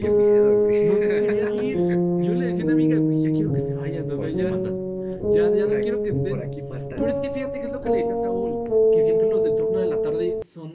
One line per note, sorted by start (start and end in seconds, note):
0.01 1.73 G#3
1.73 2.59 F3
2.59 3.46 D#3
3.48 4.32 C#3
4.32 5.19 F#3
5.22 6.09 G#3
6.11 6.96 C#3
6.96 7.83 C#4
7.85 8.68 A#3
8.68 10.42 A3